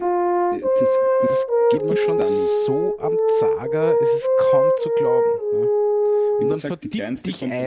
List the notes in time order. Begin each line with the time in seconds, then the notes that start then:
0.00 F4
0.62 C5
1.48 A#4
1.77 G#4
3.00 A4
3.62 A#4
4.21 C5
4.78 A#4
5.38 G#4